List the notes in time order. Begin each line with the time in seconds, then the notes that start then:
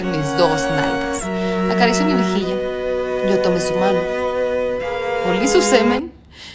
0.00 A#3 C#4 C#5 F#5
1.20 F#3 F#4 A#4 E5
2.40 B3 B4 D#5
4.79 A#3 G#4 F5
5.42 G#3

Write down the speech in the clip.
en mis dos nalgas. Acarició mi mejilla. Yo tomé su mano. Olí su semen.